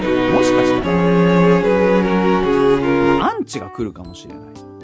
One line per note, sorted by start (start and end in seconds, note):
0.00 0.83 B2
0.00 0.80 D#4
0.00 0.84 F#4
0.00 0.81 B4
0.82 1.62 F3
0.82 3.22 C#4
0.82 2.04 G#4
0.82 1.63 C#5
1.62 2.42 F#3
1.62 2.03 B4
2.03 2.81 F#4
2.03 2.43 A#4
2.44 3.24 C#3
2.44 2.83 G#4
2.81 3.21 F4
2.81 3.23 A#4